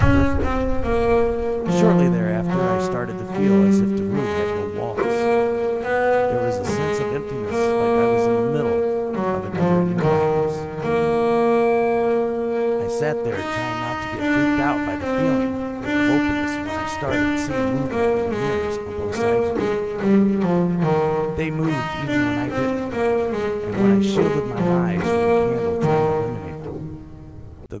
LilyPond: \new Staff \with { instrumentName = "double bass" } { \time 4/4 \tempo 4 = 72 cis'8 c'8 ais4 f4 fis4 | g4 gis4 ais4 b4 | gis4 ais2 fis8 f8 | dis4 ais2. |
dis'4 d'4 c'4 d'4 | dis'8 d'8 c'8 ais8 gis4 ais8 gis8 | g8 f8 dis4 dis'8 d'8 c'8 ais8 | gis8 g8 gis8 f8 ais4 dis4 | }